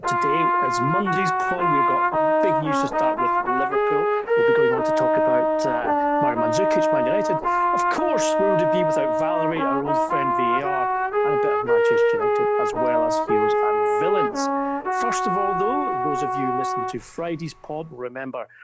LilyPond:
\new Staff \with { instrumentName = "trombone" } { \time 4/4 \tempo 4 = 113 f'2 fis'4 f'4 | dis'4 cis'8 dis'8 f'8 fis'8 gis'4 | ais'4 dis'2 d'4 | dis'2 f'4 dis'4~ |
dis'2 cis'8 dis'8 f'4 | fis'4 gis'4 ais'4 gis'4 | dis'4 gis'2 cis'4 | fis'1 | }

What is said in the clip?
today is Monday's pod. We've got big news to start with Liverpool. We'll be going on to talk about uh, Mario Mandzukic, Man United. Of course, where would it be without Valerie, our old friend VAR, and a bit of Manchester United, as well as heroes and villains. First of all, though, those of you listening to Friday's pod will remember